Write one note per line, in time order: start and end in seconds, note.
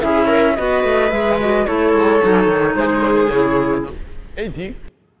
0.00 0.58 C#4
0.00 0.55 E4
0.00 0.26 G#4
0.00 0.55 E5
0.26 0.54 A#4
0.55 0.84 B3
0.55 1.09 F#4
0.55 1.67 B4
0.55 1.10 D#5
0.84 1.11 A3
1.09 1.66 G#3
1.09 1.37 G#4
1.09 1.37 E5
1.39 1.65 F#4
1.39 1.65 D#5
1.65 1.92 A3
1.65 2.20 E4
1.65 2.77 A4
1.65 2.74 C#5
1.92 2.20 G#3
2.21 2.47 F#3
2.21 3.31 D#4
2.47 2.75 D#3
2.74 3.30 G#3
2.74 3.88 G#4
2.74 3.29 C5
3.29 3.86 C#3
3.29 3.86 E4
3.29 3.84 C#5